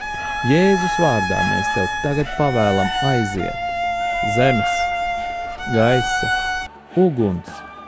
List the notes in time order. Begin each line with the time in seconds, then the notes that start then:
0.00 G#5
2.25 F#5
3.38 F5
5.58 F#5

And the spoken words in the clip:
Jēzus vārdā mēs tev tagad pavēlam aiziet zemes, gaisa, uguns